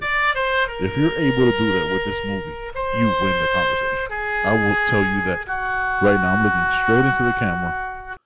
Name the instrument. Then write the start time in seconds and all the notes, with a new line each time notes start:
oboe
0.01 D5
0.34 C5
0.68 A#4
2.75 C5
4.09 G#4
5.47 F#4